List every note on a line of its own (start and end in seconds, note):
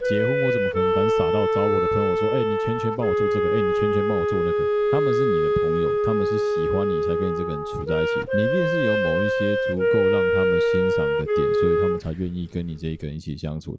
0.00 0.73 B4
0.73 2.98 A4
2.99 7.86 G#4
7.86 8.24 A#4
8.27 9.77 C5
9.77 11.25 A#4
11.25 12.00 G#4